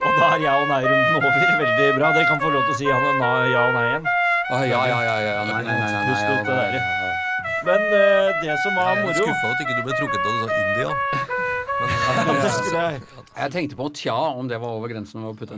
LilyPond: \new Staff \with { instrumentName = "trumpet" } { \time 4/4 \tempo 4 = 149 c''4 cis''4 dis''4 f''4 | dis''4 f''4 cis''4 c''4 | ais'2 f''4 fis''4~ | fis''2 gis''2 |
fis''2~ fis''8 e''8 dis''4~ | dis''8 e''8 fis''4 dis''8 e''8 fis''4 | e''8 dis''8 cis''4 dis''4 cis''4 | b'4 cis''2 b'4 | }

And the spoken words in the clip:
Og da er ja og nei-runden over. Veldig bra. Dere kan få lov til å si ja og nei igjen. Ah, ja, ja, ja, ja. Nei, nei, nei. nei, nei, nei, nei, nei, nei, nei. Men uh, det som var moro Jeg er litt skuffa over at ikke du ble trukket da du sa India. Men det skulle jeg Jeg tenkte på tja, om det var over grensen å putte